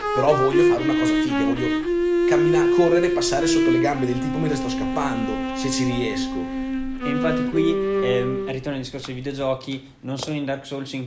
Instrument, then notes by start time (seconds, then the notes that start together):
viola
0.00 G#4
0.30 G4
0.51 F4
0.78 D#4
1.28 C#4
1.57 D#4
1.83 F4
3.38 E4
3.92 C4
7.00 B3
7.53 G3